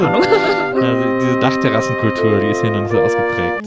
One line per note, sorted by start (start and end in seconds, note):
0.00 0.72 B3
0.00 0.72 D4
0.00 2.15 G4
0.00 0.74 F5
0.72 2.89 C4
0.72 2.16 C4
0.72 2.90 D#5
2.15 2.88 A3
2.15 3.59 F4
2.90 3.60 A#3
2.90 3.60 D5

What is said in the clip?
Ahnung. Also diese Dachterrassenkultur, die ist hier noch nicht so ausgeprägt.